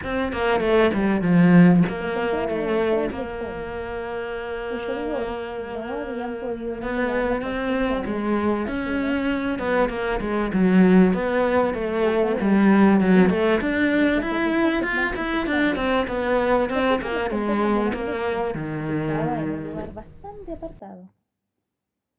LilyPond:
\new Staff \with { instrumentName = "cello" } { \time 4/4 \tempo 4 = 97 c'8 ais8 a8 g8 f4 ais4 | a4 ais2.~ | ais2. b4 | c'4 gis4 cis'4. b8 |
ais8 gis8 fis4 b4 a4 | g4 fis8 a8 d'4 e'4 | f'8 e'8 d'8 c'8 b4 c'8 ais8 | gis4 ais4 dis2 | }